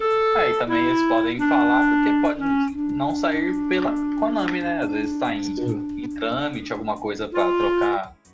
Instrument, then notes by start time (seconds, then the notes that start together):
clarinet
0.00 A4
0.67 E4
1.37 D4
2.36 C#4
2.69 D4
7.32 F4